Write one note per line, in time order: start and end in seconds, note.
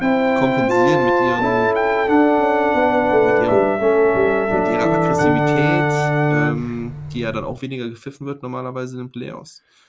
0.00 0.68 C4
0.00 0.69 E4
0.00 1.40 C5
0.00 0.70 G5
0.68 1.37 F4
0.68 1.38 F4
0.68 1.73 A5
1.40 2.08 C#4
1.40 2.06 E4
1.40 2.78 A4
1.75 2.08 G5
2.06 3.79 D4
2.06 2.38 D4
2.06 3.46 F#5
2.38 2.73 C#4
2.74 3.08 B3
2.74 3.80 B4
3.11 3.46 A3
3.47 3.79 G3
3.47 5.17 E5
3.79 4.14 A3
3.79 4.47 C#4
3.79 6.55 A4
4.14 4.49 G3
4.47 4.80 F#3
4.47 6.54 D4
4.80 5.15 E3
5.17 6.58 D3
5.17 6.55 F#5